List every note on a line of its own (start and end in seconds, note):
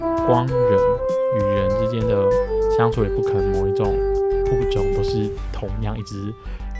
0.00 0.48 E4
0.49 0.97 B4
0.97 1.96 C5
1.99 2.47 B4
2.47 2.96 A4
2.97 5.41 G4